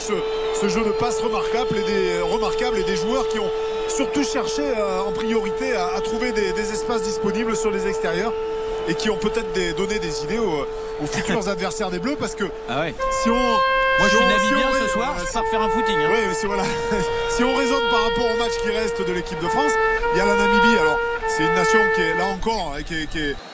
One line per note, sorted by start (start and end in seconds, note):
0.00 12.94 A4
12.98 15.33 C5
15.33 16.49 A4
16.49 19.43 A#4
19.44 20.01 A4
20.01 21.19 A#4
21.21 22.39 A4